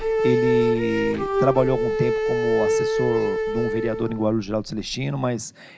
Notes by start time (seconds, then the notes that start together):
0.00 A4
0.78 A#4
1.17 G4
1.55 A4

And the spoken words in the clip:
Ele trabalhou algum tempo como assessor de um vereador em Guarulhos Geraldo Celestino, mas